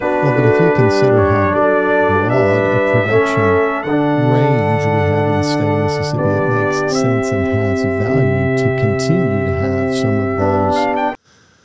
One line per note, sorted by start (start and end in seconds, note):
0.00 0.39 B3
0.00 3.08 D4
0.00 0.75 F#4
0.00 1.15 B4
0.40 0.76 A3
0.75 1.53 G3
0.75 1.52 G4
1.16 1.54 C#5
1.53 2.30 F#3
1.53 2.29 A4
1.53 2.29 D5
2.29 3.08 G3
2.29 3.07 B4
2.29 3.82 E5
3.07 3.84 A3
3.07 3.86 C#4
3.07 6.15 A4
3.82 6.14 D3
3.82 6.92 D4
3.82 6.13 F#5
6.15 6.90 B3
6.15 11.15 G4
6.15 6.93 D5
6.90 8.05 C4
6.90 10.36 C4
6.90 10.75 E5
8.07 9.60 C3
9.60 10.37 C4
10.36 11.15 B3
10.36 11.13 D4
10.75 10.94 F5
10.96 11.15 G5